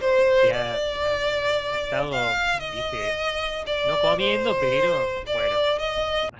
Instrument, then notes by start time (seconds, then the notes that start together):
violin
0.00 C5
0.53 D5
2.11 F5
2.59 D#5
3.66 D5
4.19 C5
5.26 D5
5.78 D#5